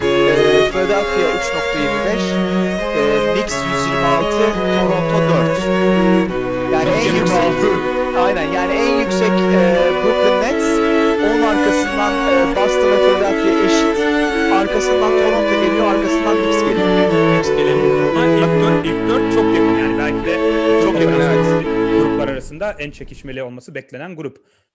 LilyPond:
<<
  \new Staff \with { instrumentName = "violin" } { \time 4/4 \tempo 4 = 86 cis''8 dis''8 f''2 dis''4~ | dis''4 e''4 dis''4 cis''4~ | cis''4 b'2. | cis''2 d''4 e''4 |
fis''2 d''4 e''4 | fis''4 d''2 cis''4 | d''8 cis''8 b'2 a'4~ | a'4 cis''4 b'4 a'4 | }
  \new Staff \with { instrumentName = "violin" } { \time 4/4 gis'4 cis''2. | c''4 cis''4. b'4. | ais'4 fis'2.~ | fis'8 gis'8 ais'4 b'4 a'4~ |
a'8 b'8 cis''4 b'4 a'4~ | a'4 b'2 a'4~ | a'2 gis'4 e'4~ | e'4 a'4 gis'4 e'4 | }
  \new Staff \with { instrumentName = "viola" } { \time 4/4 f'8 fis'8 gis'4 ais'2 | gis'1 | fis'8 e'8 dis'2. | cis'4 fis'2 e'4 |
d'4 cis'4 fis'4 e'4 | d'8 e'8 fis'4 e'2 | d'8 e'8 fis'4 e'8 d'8 cis'4~ | cis'4 e'4. d'8 cis'4 | }
  \new Staff \with { instrumentName = "cello" } { \time 4/4 cis4 cis'8 c'8 ais8 gis8 fis4 | gis4 cis4 gis8 fis8 e4 | fis4 b,2 b4 | ais4 fis4 b4 cis'4 |
d'4 ais4 b4 cis'4 | d'8 cis'8 b8 a8 gis4 a8 gis8 | fis8 e8 d4 e4 a,4~ | a,4 a4 e4 a,4 | }
>>